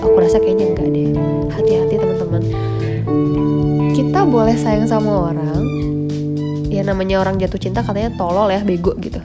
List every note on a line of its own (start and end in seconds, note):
0.01 0.77 A3
0.77 1.54 D3
1.55 2.28 A3
2.28 3.05 A2
3.06 6.91 D3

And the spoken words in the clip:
Aku rasa kayaknya enggak deh hati-hati teman-teman. Kita boleh sayang sama orang ya namanya orang jatuh cinta katanya tolol ya bego gitu.